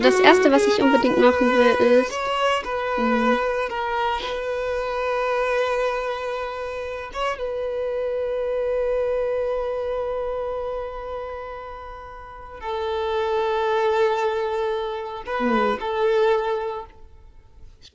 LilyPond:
\new Staff \with { instrumentName = "violin" } { \time 4/4 \tempo 4 = 114 fis'4 gis'8 ais'8 b'2 | cis''4 b'2 ais'4 | b'1~ | b'4. cis''8 b'2~ |
b'1~ | b'1 | a'1~ | a'4 b'4 a'2 | }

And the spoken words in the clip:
das erste, was ich unbedingt machen will, ist. Hm, hm. Ich